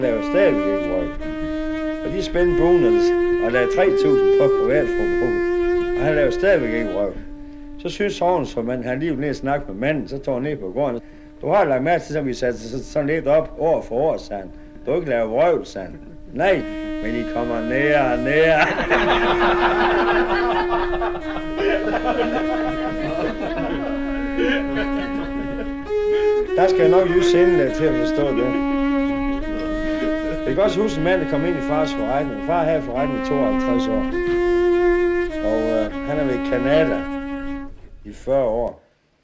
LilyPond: \new Staff \with { instrumentName = "viola" } { \time 4/4 \tempo 4 = 51 d'4 dis'4 f'4 g'4 | f'4. dis'8 d'2~ | d'1~ | d'2 dis'2 |
f'2 dis'2 | cis'2 gis'8 fis'8 f'8 dis'8 | cis'4 dis'4 cis'2 | c'4 f'4 dis'8 cis'4. | }